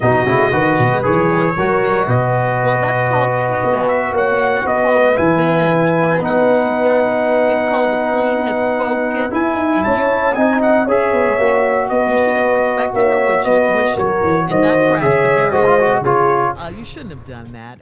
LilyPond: <<
  \new Staff \with { instrumentName = "trumpet" } { \time 4/4 \tempo 4 = 116 dis''2 cis''2 | dis''2.~ dis''8 e''8 | fis''4 dis''4 gis''2 | fis''1~ |
fis''2 gis''4 a''4 | gis''8 fis''8 e''2 dis''4~ | dis''4 e''4 dis''4 cis''4 | dis''4 e''4 dis''4 cis''4 | }
  \new Staff \with { instrumentName = "horn" } { \time 4/4 fis'4 b'2 ais'4 | b'1 | cis''4 b'2.~ | b'1~ |
b'2. cis''4 | dis''4 cis''2 b'4~ | b'4 cis''4 b'4 ais'4 | c''4 cis''4 c''4 gis'4 | }
  \new Staff \with { instrumentName = "trombone" } { \time 4/4 dis'8 e'8 fis'4 gis'4 fis'4~ | fis'1~ | fis'2 e'2 | dis'1~ |
dis'2 e'2 | dis'4 gis'4 fis'2~ | fis'1~ | fis'4 gis'4 fis'16 f'16 fis'8 f'4 | }
  \new Staff \with { instrumentName = "tuba" } { \time 4/4 b,8 cis8 dis8 b,8 e4 fis4 | b,2. b4 | ais4 b4 e2 | b1~ |
b2 e'8 dis'8 cis'4 | c'4 cis'8 b8 ais4 b4~ | b4 ais4 b4 fis8 e8 | dis4 cis4 gis4 cis4 | }
>>